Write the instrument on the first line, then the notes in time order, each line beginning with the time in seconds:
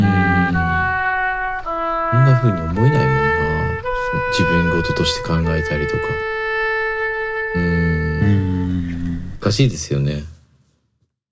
oboe
0.00 G4
0.53 F#4
1.64 E4
2.75 A4
3.83 B4
5.43 A4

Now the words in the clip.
んそんな風に思えないもんな。そ自分事として考えたりとか。ううん。ん難しいですよね。